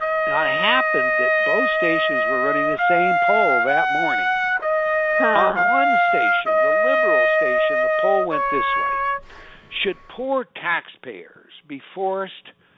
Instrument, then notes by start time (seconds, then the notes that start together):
trumpet
0.00 D#5
2.77 F5
3.66 F#5
4.61 D#5
5.55 F5
6.45 D#5
8.30 C#5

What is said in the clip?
Now it happened that both stations were running the same poll that morning. On one station, the liberal station, the poll went this way: Should poor taxpayers be forced